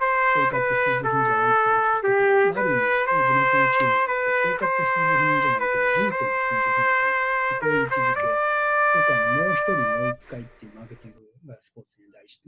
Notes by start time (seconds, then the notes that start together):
0.00 C5
0.52 B4
1.04 A4
2.03 G4
2.55 B4
3.06 C5
4.07 B4
4.61 C5
5.59 B4
6.11 C5
7.61 A#4
7.90 C5
8.15 D5